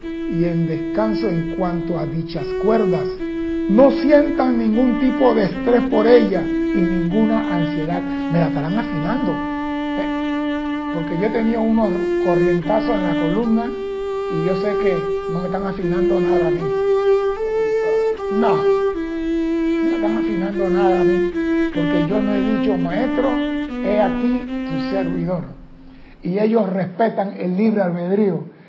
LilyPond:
\new Staff \with { instrumentName = "viola" } { \time 4/4 \tempo 4 = 76 e'2. fis'4 | e'2 d'4 c'8 d'8 | e'4 d'4 cis'4 d'4~ | d'2. f'4 |
d'4 g'2. | f'4 g'4 a'4 g'4 | e'2 f'4 e'8 d'8 | c'4 d'4 b4 c'4 | }